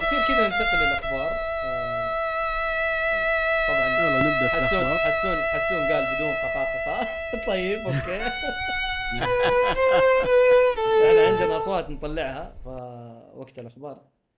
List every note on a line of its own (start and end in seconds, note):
0.00 0.50 E5
0.50 1.01 F5
1.01 8.18 E5
8.18 9.21 F#5
9.22 9.74 B4
9.74 10.24 C5
10.24 10.75 B4
10.75 11.78 A4